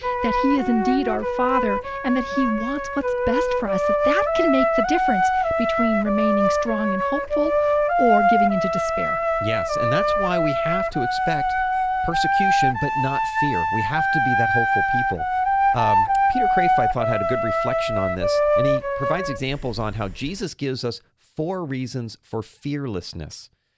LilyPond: \new Staff \with { instrumentName = "flute" } { \time 4/4 \tempo 4 = 99 b'4 fis'4 b'4 cis''4~ | cis''4 b'4 d''4 e''4 | fis''4 e''4 d''4 cis''4 | d''4 f''4 e''2 |
d''4 e''4 fis''2 | g''4 a''2 g''4~ | g''4 fis''8 g''8 a''8 g''8 fis''4 | e''2 d''4 cis''4 | }